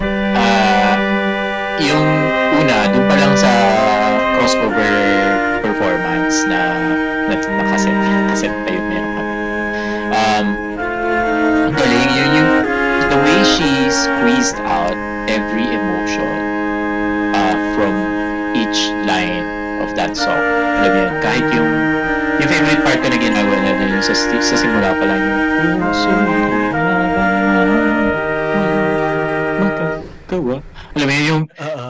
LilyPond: <<
  \new Staff \with { instrumentName = "clarinet" } { \time 4/4 \tempo 4 = 64 d''2 dis''4 d''4 | dis''4 f''4 g''2 | ais''4 gis''2~ gis''8 f''8~ | f''8 fis''4 f''4 g''4 gis''8~ |
gis''1~ | gis''4. f''4 g''4.~ | g''8 gis''2 g''4 f''8 | g''16 gis''16 f''4 dis''2~ dis''8 | }
  \new Staff \with { instrumentName = "trumpet" } { \time 4/4 b'2 c''4 b'4 | c''4 ais'2.~ | ais'4 c''2.~ | c''8 ais'4 gis'4 ais'4 c''8~ |
c''1~ | c''4. ais'2~ ais'8~ | ais'8 c''4 ais'2 c''8~ | c''8 ais'2.~ ais'8 | }
  \new Staff \with { instrumentName = "cello" } { \time 4/4 g'1~ | g'4 f'4 dis'2~ | dis'2.~ dis'8 f'8 | dis'8 cis'8 dis'8 f'8 dis'8 cis'4 dis'8~ |
dis'1~ | dis'4. d'4 dis'4.~ | dis'4. f'4 dis'4.~ | dis'4 d'4 g'2 | }
  \new Staff \with { instrumentName = "cello" } { \time 4/4 g2 c'4 g4 | c'4 d'4 dis'2 | g4 gis2~ gis8 a8~ | a8 ais8 c'8 cis'8 c'8 ais4 gis8~ |
gis1~ | gis4. ais4 dis4 d'8~ | d'8 c'4 d'4 dis'4 gis8~ | gis8 ais4. dis2 | }
>>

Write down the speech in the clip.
uh, yung una, dun pa lang sa crossover performance na na, na cassette, cassette pa yung meron kami doon. Um, ang galing, yung, yung, the way she squeezed out every emotion uh, from each line of that song. Alam mo yun, kahit yung yung favorite part ko na ginagawa na dun, yung sa, sa simula pa lang yung Puso'y lumaban man, wala magagawa. Alam mo yun, yung, uh-uh.